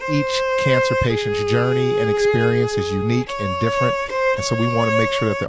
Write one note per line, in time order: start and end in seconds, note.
0.00 1.08 C5
1.08 3.26 G#4
3.27 4.09 C#5
4.10 4.36 C5
4.36 5.45 C#5